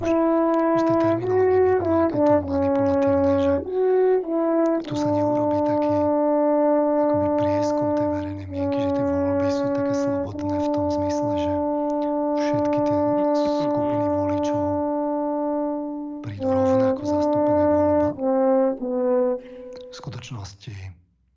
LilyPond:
\new Staff \with { instrumentName = "horn" } { \time 4/4 \tempo 4 = 99 e'2 fis'4 e'8 d'8 | cis'2 fis'4 e'4 | d'1~ | d'2 cis'2~ |
cis'4 d'2.~ | d'1~ | d'2. c'4 | d'2 c'4 b4 | }